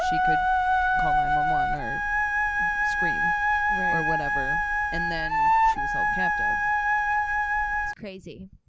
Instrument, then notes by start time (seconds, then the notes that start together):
flute
0.00 F#5
1.78 G#5
5.29 A5
5.75 G#5